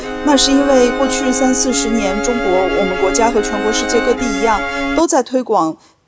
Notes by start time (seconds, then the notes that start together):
0.00 C4 D#4 G#4 F#5
1.67 C#4 F5
3.33 C4 D#4 F#5
4.16 C#4 F5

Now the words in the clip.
那是因为过去三四十年，中国我们国家和全国世界各地一样，都在推广